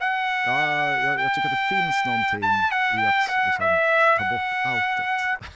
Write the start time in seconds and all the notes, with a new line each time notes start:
0.00 F#5
1.17 G5
2.41 A5
2.71 F#5
2.97 G5
3.28 F#5
3.59 E5
4.18 F#5